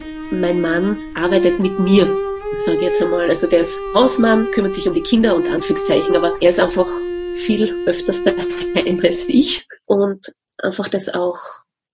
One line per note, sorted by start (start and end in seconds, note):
0.00 1.19 D#4
1.20 1.60 F4
1.61 2.40 G4
2.40 3.20 G#4
3.20 5.20 G4
5.21 5.58 F4
5.58 6.38 G4
6.41 9.59 F4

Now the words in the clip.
mein Mann arbeitet mit mir, sage ich jetzt einmal. Also der ist Hausmann, kümmert sich um die Kinder und Anführungszeichen, aber er ist einfach viel öfters daheim als ich und einfach das auch,